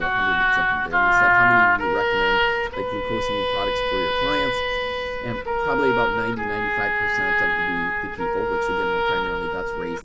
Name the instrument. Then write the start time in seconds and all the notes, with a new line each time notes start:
oboe
0.00 F#4
0.91 F4
1.79 A#4
2.71 B4
5.45 A#4
6.36 G#4
8.18 A#4